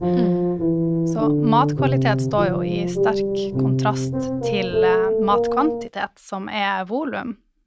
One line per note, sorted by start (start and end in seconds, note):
0.01 0.59 F3
0.59 1.17 E3
1.18 1.76 D3
1.77 2.36 C3
2.37 2.94 F3
2.94 3.53 G3
3.53 4.12 C3
4.12 4.41 C4
4.41 4.70 A#3
4.72 5.30 A3
5.30 5.88 A#3